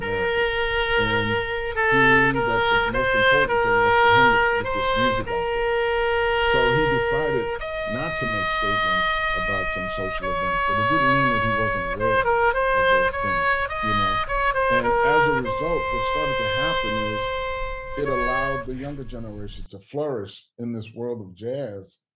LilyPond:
\new Staff \with { instrumentName = "oboe" } { \time 4/4 \tempo 4 = 103 ais'2. a'4 | ais'4 c''4 ais'2 | c''4 ais'2.~ | ais'4 dis''2.~ |
dis''4. cis''2~ cis''8~ | cis''8 c''8 ais'8 c''4 cis''4 dis''8~ | dis''8 cis''8 c''8 ais'4 c''4.~ | c''2. cis''4 | }